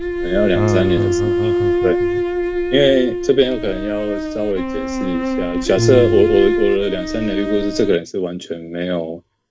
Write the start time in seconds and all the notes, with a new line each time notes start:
0.00 F4
3.42 D#4
4.54 C4
5.66 F4
6.80 D#4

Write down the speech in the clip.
可能要两三年的时间，对，因为这边有可能要稍微解释一下。假设我我我的两三年的预估是这个人是完全没有